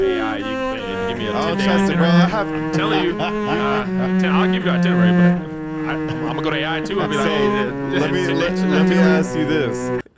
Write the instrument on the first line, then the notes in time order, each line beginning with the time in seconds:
cello
0.01 C#4
0.40 C4
0.78 A#3
1.17 G#3
1.53 G3
1.91 F3
2.30 D#3
3.10 G#3
3.84 F#3
4.62 F3
5.37 D#3
6.92 G#3
7.67 C#3
8.47 F#3
9.23 B2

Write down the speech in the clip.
AI, you can hey, give me a I 10 don't day trust it, itinerary. bro. I have. I'm telling you, uh, I'll give you the itinerary, but I, I, I'm, I'm gonna go to AI too and be like, so hey, uh, let me let, let me ask you this: